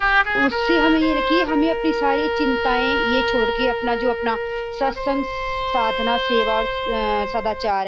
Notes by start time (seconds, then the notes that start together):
0.00 G4
0.24 G#4
0.50 A#4
1.00 C5
1.47 A#4
4.95 C5